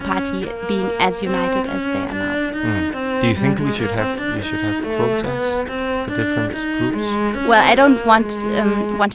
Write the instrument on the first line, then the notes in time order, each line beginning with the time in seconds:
cello
0.00 C#4
0.43 A#3
1.25 C4
1.66 C#4
2.11 D4
2.53 D#4
2.93 C4
3.36 G3
3.59 G#3
3.78 A#3
3.98 C4
4.17 D4
4.42 D#4
4.83 A3
5.24 B3
5.68 C4
6.08 D4
6.53 D#4
6.93 G#3
7.34 C#4
7.54 C4
7.76 A#3
8.18 G#3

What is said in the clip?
party being as united as they are now. Mm. Do you think we should have you should have quotas for different groups? Well, I don't want um, want